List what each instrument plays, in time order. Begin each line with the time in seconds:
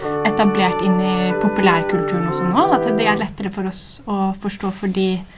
0.00 tuba D3, trombone F#4, horn A4, trumpet D5
0.65 tuba F#3, trombone D4
1.28 tuba G3, trumpet B4
1.59 horn G4
1.92 tuba D3, trumpet A4
2.25 trombone C4, horn F#4
2.57 tuba E3, trombone B3, horn E4, trumpet G4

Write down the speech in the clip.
etablert inn i populærkulturen også nå. At det er lettere for oss å forstå fordi